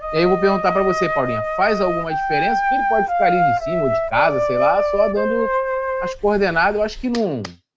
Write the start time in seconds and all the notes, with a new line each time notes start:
0.00 D#5
2.08 G5
3.07 F5
3.59 E5
4.14 D5
5.15 C5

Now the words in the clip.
E aí eu vou perguntar para você, Paulinha, faz alguma diferença? Porque ele pode ficar ali de cima ou de casa, sei lá, só dando as coordenadas. Eu acho que não,